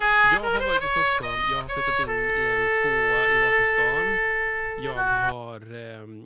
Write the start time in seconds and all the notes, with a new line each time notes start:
0.00 G#4
0.42 A#4
0.59 C5
0.80 C#5
1.21 D#5
1.68 C#5
2.07 A4
4.95 F#4